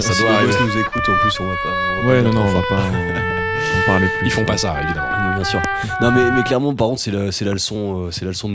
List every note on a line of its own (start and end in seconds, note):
0.02 0.47 C#5
0.47 0.66 B4
0.66 0.89 C#5
0.91 1.33 D5
1.33 2.24 C#5
2.24 2.91 B4
2.91 4.72 A4
4.73 4.95 G4
4.95 5.40 F#4
5.41 5.86 G4
5.87 6.54 F#4